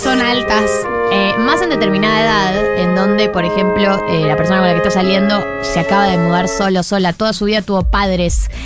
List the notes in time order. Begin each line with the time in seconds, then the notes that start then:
0.00 G3 G4 A#4 D#5
0.43 G#3 C5
0.82 A#3 F4 A#4 D5
1.68 D#3 G4 D#5
2.51 G#3 G#4 C5
3.34 D#4 G#4 C5
4.17 G#4 C5 D#5
5.00 C#4 C#5 E5
5.85 A4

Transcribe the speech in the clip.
son altas. Yes. Eh, más en determinada edad, en donde, por ejemplo, eh, la persona con la que está saliendo se acaba de mudar solo, sola, toda su vida tuvo padres